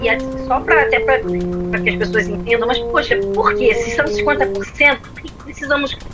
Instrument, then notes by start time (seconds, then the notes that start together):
tuba
0.00 C4
0.66 A3
1.22 F3
2.47 A#3
3.10 G3
3.40 G#3
3.72 A#3
4.02 G#3
4.35 G3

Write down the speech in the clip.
e só para até para que as pessoas entendam, mas poxa, por que? Se são 50%, por que precisamos